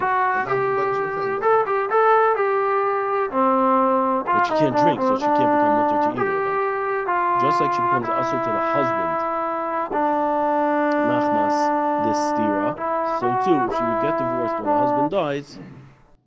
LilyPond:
\new Staff \with { instrumentName = "trombone" } { \time 4/4 \tempo 4 = 127 fis'4 g'2 a'8 g'8 | a'4 g'2 c'4~ | c'4 f'8 dis'8 d'8 c'8 d'4~ | d'4 g'2 f'4~ |
f'4 e'2.~ | e'4 d'2.~ | d'2. e'4 | fis'4 e'2 d'4 | }